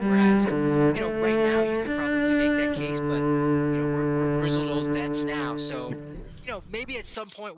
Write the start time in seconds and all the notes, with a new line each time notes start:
0.00 G3
0.50 D3
0.95 A3
1.86 D4
2.76 D3